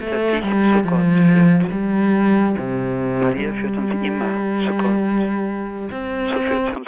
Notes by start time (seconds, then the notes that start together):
0.00 A3
0.42 G3
0.83 F3
1.71 G3
2.58 C3
3.36 G3
5.90 C4